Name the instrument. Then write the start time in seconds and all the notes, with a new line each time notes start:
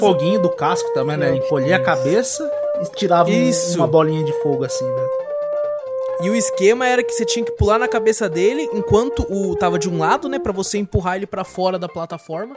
horn
0.00 C5
0.56 A#4
1.14 C5
2.32 D5
2.91 C5
3.79 A#4
4.66 C5
5.24 D5
5.81 C5
6.72 A#4
7.58 A4
8.16 A#4
9.32 G#4
9.90 G4
10.21 F4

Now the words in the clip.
foguinhos do casco também, né? Meu Encolhia a cabeça e tirava um- uma bolinha de fogo assim, velho. E o esquema era que você tinha que pular na cabeça dele enquanto o tava de um lado, né? Pra você empurrar ele pra fora da plataforma.